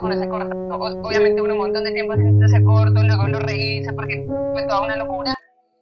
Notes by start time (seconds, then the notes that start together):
0.00 F#3
1.08 G#3
2.14 G#2
3.21 C#3
4.27 C#4